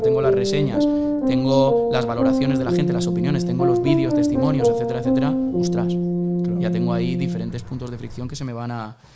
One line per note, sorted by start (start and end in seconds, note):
0.00 0.22 A3
0.22 0.70 G3
0.73 1.21 D4
1.21 1.67 C4
1.67 2.15 A#3
2.18 2.66 C4
2.66 3.59 F3
3.59 3.83 F4
3.86 4.09 E4
4.09 4.33 D4
4.34 4.58 C4
4.59 5.04 A#3
5.04 5.52 C4
5.52 7.44 F3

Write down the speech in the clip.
Tengo las reseñas, tengo las valoraciones de la gente, las opiniones, tengo los vídeos, testimonios, etcétera, etcétera. Ostras. Ya tengo ahí diferentes puntos de fricción que se me van a,